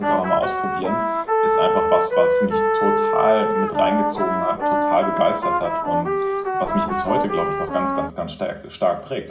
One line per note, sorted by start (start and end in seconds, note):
0.02 0.22 D4
0.23 0.42 E4
0.42 0.83 F#4
0.85 1.27 E4
1.27 2.10 A4
2.10 2.49 B4
2.49 3.73 A4
3.73 4.15 D4
4.17 4.59 E4
4.60 5.00 D4
5.00 5.42 E4
5.42 5.62 F4
5.63 5.84 E4
5.84 6.05 D4
6.05 6.44 G4
6.44 6.65 F#4
6.67 6.88 E4
6.88 7.06 F#4
7.06 7.27 D4
7.29 7.68 G4
7.68 8.10 C#4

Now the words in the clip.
uns einfach mal ausprobieren, ist einfach was, was mich total mit reingezogen hat, total begeistert hat und was mich bis heute, glaube ich, noch ganz, ganz, ganz stark, stark prägt.